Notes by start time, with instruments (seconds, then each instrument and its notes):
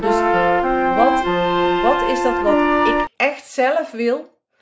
0.00 bassoon A3, clarinet F4, oboe A4, flute F5
0.32 bassoon F3
0.61 bassoon C4, oboe C5, flute G5
0.93 clarinet E4
1.21 bassoon F3, clarinet F4, flute A5
1.82 bassoon F4
2.45 bassoon D4, oboe D5, flute A#5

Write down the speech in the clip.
Dus wat, wat is dat wat ik echt zelf wil